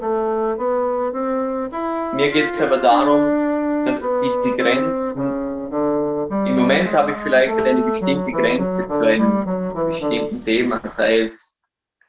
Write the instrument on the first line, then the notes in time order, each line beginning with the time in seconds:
bassoon
0.00 A3
0.57 B3
1.12 C4
1.71 E4
2.31 F4
2.89 D4
4.00 B3
4.58 C4
5.15 C#3
5.70 D3
6.29 G3
6.83 G#3
7.46 A3
8.00 F#3
8.32 E3
8.57 F#3
8.88 D3
9.17 G3
9.45 F#3
9.73 E3
9.99 D3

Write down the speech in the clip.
mir geht es aber darum, dass diese Grenzen, im Moment habe ich vielleicht eine bestimmte Grenze zu einem bestimmten Thema, sei es